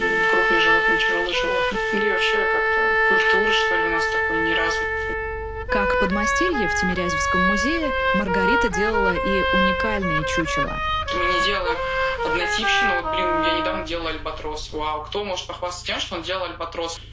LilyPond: \new Staff \with { instrumentName = "oboe" } { \time 4/4 \tempo 4 = 138 a'2. b'4 | a'1~ | a'1~ | a'4 b'4 cis''4 gis'4 |
cis''2 c''4 ais'4 | gis'8 ais'8 c''2 cis''8 c''8 | cis''8 dis''4 cis''4~ cis''16 ais'16 c''4 | ais'8 gis'8 g'4 dis'2 | }